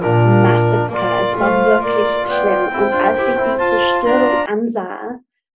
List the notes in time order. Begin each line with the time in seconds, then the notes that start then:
0.00 A#2 D4 F4 A#4
0.88 A#3 F4 A#4 D5
1.36 A3 C5 F5
1.79 A#3 A#4 D5
2.25 B3 D5 G5
2.69 C4 E4 C5
2.91 D4 F4
3.16 E4 G4
3.37 C4 E4
3.57 F4 A5
4.04 D4 D5 A#5